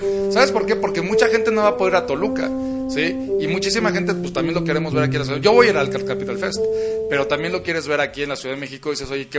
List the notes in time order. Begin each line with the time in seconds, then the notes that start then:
0.00 G3
1.08 A3
1.64 B3
2.19 C4
3.27 G3
3.78 F3
4.35 E3
4.90 C3
5.47 G3
6.54 A3